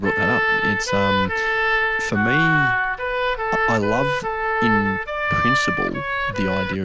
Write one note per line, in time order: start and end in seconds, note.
0.03 0.86 A4
0.86 1.28 B4
1.28 2.13 A4
2.13 2.97 F#4
2.98 3.37 B4
3.37 3.79 A4
3.81 4.22 B4
4.22 5.06 A4
5.06 5.91 D5
5.93 6.33 C#5
6.33 6.75 B4